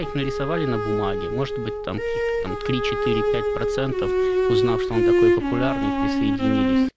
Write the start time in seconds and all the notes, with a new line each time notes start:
0.02 G#4
1.97 A#4
2.46 G#4
3.91 F#4
4.92 F4
5.40 C#4
6.38 C4